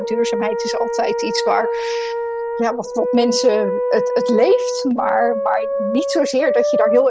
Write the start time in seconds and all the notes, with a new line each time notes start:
0.00 A#4
2.83 B4
4.95 C#5
6.38 D5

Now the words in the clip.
Duurzaamheid is altijd iets waar ja, wat, wat mensen het, het leeft, maar, maar niet zozeer dat je daar heel